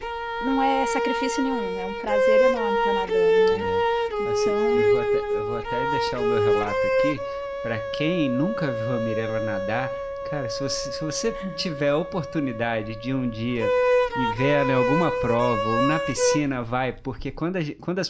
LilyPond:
\new Staff \with { instrumentName = "violin" } { \time 4/4 \tempo 4 = 117 ais'1 | c''4 ais'4 a'4 ais'4 | gis'2. ais'4 | gis'4 c''4 cis''2~ |
cis''1~ | cis''1~ | cis''2~ cis''8 b'4 ais'8 | b'2 cis''4. b'8 | }